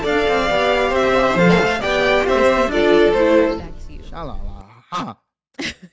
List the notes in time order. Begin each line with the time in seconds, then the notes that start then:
0.00 D4 A4 D5 F5
0.27 C4
0.50 B3 G4
0.89 C4 C5 E5
1.35 F3 A4 F5
1.59 A3
1.80 B3 G4 D5 G5
2.26 C4 C5 E5
2.67 D4 F4 A4 D5
3.12 A3 E4 C5